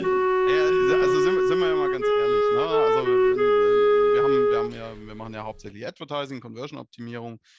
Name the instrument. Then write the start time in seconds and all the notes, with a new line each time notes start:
clarinet
0.00 F#4
1.99 G#4
2.69 A4
3.02 F#4
3.35 G#4